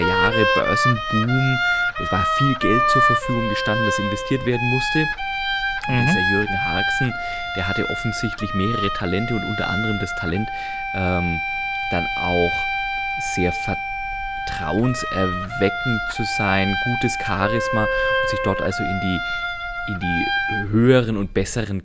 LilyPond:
\new Staff \with { instrumentName = "oboe" } { \time 4/4 \tempo 4 = 93 ais'8 c''8 d''8 dis''8 f''4 dis''4 | d''4 c''2 gis''4 | g''4 gis''4 g''4 f''4~ | f''4 dis''4 f''2 |
g''1~ | g''2. dis''4 | f''4 g''2 c''4~ | c''4 f''2 g''4 | }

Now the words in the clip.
Jahre, Börsenboom, es war viel Geld zur Verfügung gestanden, das investiert werden musste. Und mhm. dieser Jürgen Harksen, der hatte offensichtlich mehrere Talente und unter anderem das Talent, ähm, dann auch sehr vertrauenserweckend zu sein, gutes Charisma und sich dort also in die, in die höheren und besseren